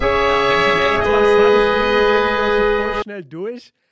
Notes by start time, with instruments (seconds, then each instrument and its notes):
0.00 tuba C#4, trombone G#4, oboe C#5 E5
1.00 tuba G#3, oboe B4 D#5